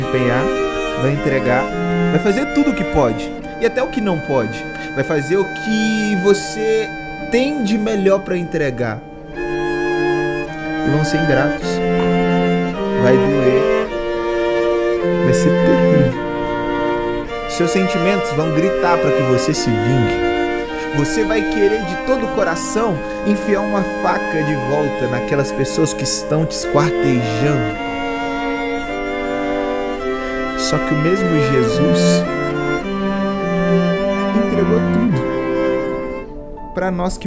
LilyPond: <<
  \new Staff \with { instrumentName = "violin" } { \time 4/4 \tempo 4 = 53 dis''4 f''2 g''4~ | g''1~ | g''16 gis''4 g''4 f''4 dis''8.~ | dis''16 d''4 c''4 ais'4 f''8.~ |
f''16 dis''4 f''4 g''4.~ g''16~ | g''16 gis''2.~ gis''16 f''8~ | f''2~ f''8 e''4. | d''8 e''16 f''16 d''2 c''4 | }
  \new Staff \with { instrumentName = "violin" } { \time 4/4 g'4 c''8 gis'8 ais'2~ | ais'1~ | ais'2~ ais'16 a'4 ais'8 c''16~ | c''16 ais'4 a'4 f'4 d''8.~ |
d''16 c''4 ais'2 c''8.~ | c''1~ | c''8 ais'4 g'2 a'8~ | a'8 f'8 g'4. f'8 e'4 | }
  \new Staff \with { instrumentName = "viola" } { \time 4/4 dis'2 d'4 dis'4~ | dis'1~ | dis'16 f'4 dis'8 d'8 c'4 g'8.~ | g'16 f'4. c'8 d'4 ais'8.~ |
ais'16 g'4 f'4 dis'4.~ dis'16~ | dis'2.~ dis'8 f'8 | dis'8 cis'4 d'4 c'4.~ | c'2 b4 g4 | }
  \new Staff \with { instrumentName = "cello" } { \time 4/4 c'8 ais8 gis8 f8 ais4 dis4~ | dis1~ | dis16 d4 dis4 f4 g8 a16~ | a16 ais4 f4 ais,4 ais8.~ |
ais16 c'4 d'4 dis'4 c'8.~ | c'16 gis2.~ gis16 a8~ | a8 ais4 b4 c'4 a8 | f8 d8 g8 f8 g8 f,8 c4 | }
>>